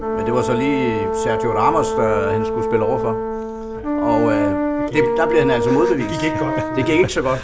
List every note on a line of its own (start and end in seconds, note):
0.00 3.82 A3
3.82 4.91 D4
4.92 5.97 A#3
5.97 7.06 D#4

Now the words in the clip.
Men det var så lige Sergio Ramos, der han skulle spille overfor. Ja. Og øh, det det, der blev han altså modbevist. Det gik ikke godt. Det gik ikke så godt.